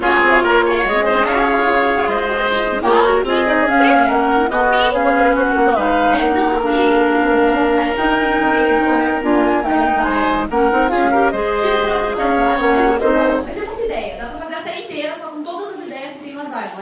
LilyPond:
<<
  \new Staff \with { instrumentName = "flute" } { \time 4/4 \tempo 4 = 143 cis''2 dis''4 f''4~ | f''4 dis''4.~ dis''16 cis''4 dis''16~ | dis''8. f''4 fis''4 dis''4 f''16~ | f''8. fis''4 f''4 fis''4 f''16~ |
f''2. g''4~ | g''2 gis''4 g''4 | gis''4 fis''4 f''4 dis''4~ | dis''4 f''4 fis''4 dis''4 | }
  \new Staff \with { instrumentName = "oboe" } { \time 4/4 gis'4 ais'8 cis''4 c''8 cis''4~ | cis''4 c''4.~ c''16 ais'4 gis'16~ | gis'4.~ gis'16 ais'4 fis'4 gis'16~ | gis'8. fis'4 b'4 ais'4~ ais'16~ |
ais'1~ | ais'1 | c''4 ais'4 gis'8 ais'8 c''4~ | c''4 cis''2 c''4 | }
  \new Staff \with { instrumentName = "clarinet" } { \time 4/4 f'2 gis'2~ | gis'2~ gis'8. f'8 fis'8 f'16~ | f'16 dis'8 cis'2 b4 cis'16~ | cis'4.~ cis'16 dis'2 d'16~ |
d'2. dis'4~ | dis'2 f'4 dis'4~ | dis'4 cis'8 dis'8 f'8 g'8 gis'4~ | gis'2 cis'4 dis'4 | }
  \new Staff \with { instrumentName = "bassoon" } { \time 4/4 cis'8 c'8 ais4 gis4 cis'4 | cis4 gis4.~ gis16 ais4 c'16~ | c'8. cis'4 ais4 b4~ b16~ | b4~ b16 ais8 gis4 ais4~ ais16~ |
ais2. dis'4 | dis4 dis'4 d'4 dis'4 | gis4 ais8 c'8 cis'4 gis4~ | gis4 cis'4 ais4 c'4 | }
>>